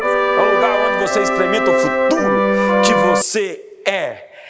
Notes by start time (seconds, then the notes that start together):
0.00 B3 G4 D5
1.05 C4 E5
1.65 C5
2.15 G3 B4 D5
2.67 F4